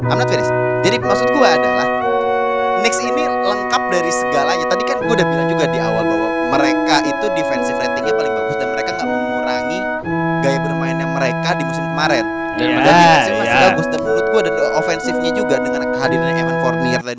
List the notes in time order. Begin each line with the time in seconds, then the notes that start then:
0.00 B2 D#4 F#4 B4
1.01 B3 F#4 B4 D#5
2.00 A#3 C#5 F#5
3.00 B3 B4 D#5
5.01 E3 E4 G#5
5.99 E4
6.52 D#4
7.02 C#4 C#5
7.53 B3
8.02 A3 F#5
9.00 B3 D#4 B4
10.03 E3 E4 G#5
12.03 E4
12.51 D#4
13.01 C#4 C#5
13.51 B3
14.03 A3 F#5
15.03 B3 D#4 B4
16.02 E3 E4 G#5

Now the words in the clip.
I'm not finished. Jadi maksud gua adalah Knicks ini lengkap dari segalanya. Tadi kan gue udah bilang juga di awal bahwa mereka itu defensive ratingnya paling bagus dan mereka nggak mengurangi gaya bermainnya mereka di musim kemarin. Dan, Iya, dan defensive masih iya. bagus dan menurut gua dan ofensifnya juga dengan kehadirannya Evan Fournier dan